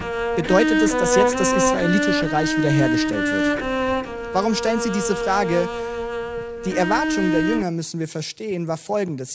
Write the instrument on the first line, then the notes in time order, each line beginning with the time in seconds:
cello
0.00 A#3
0.47 D#4
0.90 B3
1.33 C4
1.80 D4
2.24 D#4
3.13 D4
3.59 C4
4.04 A#3
6.70 D#4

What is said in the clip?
bedeutet es, dass jetzt das israelitische Reich wiederhergestellt wird? Warum stellen sie diese Frage? Die Erwartung der Jünger, müssen wir verstehen, war folgendes.